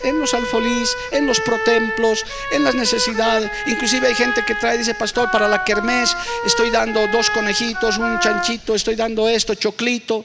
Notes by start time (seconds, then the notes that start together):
0.00 B4
1.11 A4
2.29 C#5
2.83 B4
3.13 A4
3.42 G#4
5.14 F#4
5.70 F4
6.25 A#4
6.85 G#4
7.73 F#4
7.98 F4